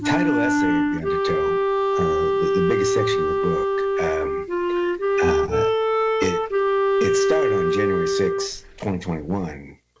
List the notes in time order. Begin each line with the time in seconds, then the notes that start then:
0.00 D4
1.01 G4
4.47 F4
4.98 G4
5.48 A4
6.50 G4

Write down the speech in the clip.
title essay of the Undertow, uh, the, the biggest section of the book, um, uh, it it started on January 6, 2021,